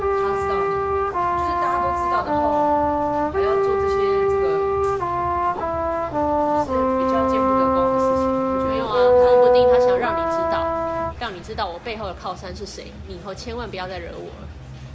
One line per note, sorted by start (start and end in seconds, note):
0.00 1.11 G4
1.13 2.24 F4
2.25 3.33 D4
3.33 4.99 G4
4.99 5.55 F4
5.59 6.11 E4
6.11 6.66 D4
6.66 8.88 C4
8.89 10.01 B3
10.03 11.14 E4